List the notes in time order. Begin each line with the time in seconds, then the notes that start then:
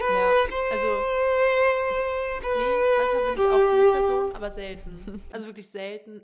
0.00 B4
0.50 C5
2.42 B4
3.35 G4